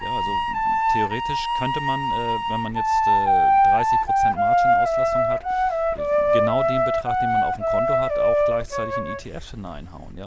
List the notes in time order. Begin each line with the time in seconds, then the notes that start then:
0.00 A#5
0.53 A5
1.08 A#5
2.74 A5
3.25 G5
3.77 A5
4.07 G5
4.35 F5
4.85 E5
5.43 F#5
5.69 E5
5.97 D5
6.47 E5
7.02 F#5
7.59 E5
8.09 D5
8.70 C#5